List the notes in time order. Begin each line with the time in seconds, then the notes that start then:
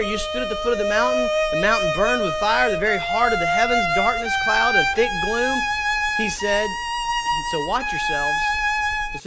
0.00 D#5
2.86 F5
4.24 G5
4.96 G#5
6.38 A#5
7.80 G#5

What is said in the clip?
you stood at the foot of the mountain. The mountain burned with fire, the very heart of the heavens, darkness, cloud, a thick gloom. He said, so watch yourselves. This